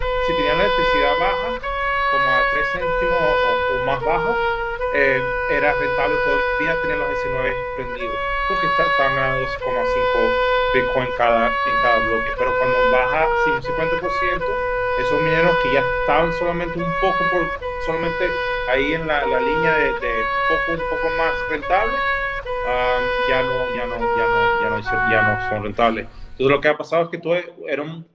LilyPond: \new Staff \with { instrumentName = "oboe" } { \time 4/4 \tempo 4 = 75 b'2 cis''4. b'8~ | b'4 ais'4 b'2~ | b'2 cis''2 | b'2 cis''4. b'8~ |
b'8 ais'8 b'8 cis''8 b'2~ | b'4 cis''4 b'2 | ais'4 cis''4 b'4 cis''4 | b'2 ais'4 fis'4 | }